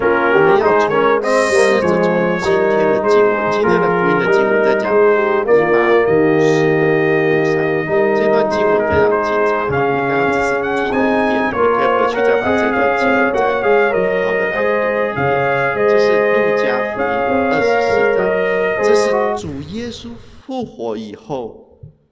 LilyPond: <<
  \new Staff \with { instrumentName = "trumpet" } { \time 4/4 \tempo 4 = 99 ais'4 c''8 cis''8 dis''4 cis''4~ | cis''4 c''4 ais'2 | c''4 d''4 dis''2~ | dis''2 c''8 ais'8 c''4 |
f''4. fis''8 gis''4 cis''4 | fis''4 f''4 fis''8 f''8 dis''4~ | dis''4 f''4 dis''2 | f''2 dis''2 | }
  \new Staff \with { instrumentName = "horn" } { \time 4/4 f'8 g'8 gis'8 ais'8 c''2 | ais'4 gis'2 ais'4 | gis'8 g'8 f'4 g'2~ | g'4 ais'4 gis'2~ |
gis'2. ais'8 c''8 | cis''8 dis''8 cis''2. | c''4 cis''4 c''2 | cis''2. c''4 | }
  \new Staff \with { instrumentName = "trombone" } { \time 4/4 cis'4 dis'8 cis'8 c'8 ais8 gis4 | dis'2 f'4 dis'4~ | dis'4 ais2.~ | ais4 dis'2. |
cis'2 dis'4 f'4 | ais'8 gis'4. fis'8 gis'8 ais'4 | gis'1~ | gis'4 ais'2 gis'8 fis'8 | }
  \new Staff \with { instrumentName = "tuba" } { \time 4/4 ais4 gis4. g8 f4 | g4 gis4 f4 g4 | gis4 ais4 dis2~ | dis4 g4 gis2 |
cis4 cis'4 c'4 ais4~ | ais8 c'8 cis'8 c'8 ais8 gis8 fis4 | gis4 cis4 gis2 | cis'8 c'8 ais8 gis8 fis4 gis4 | }
>>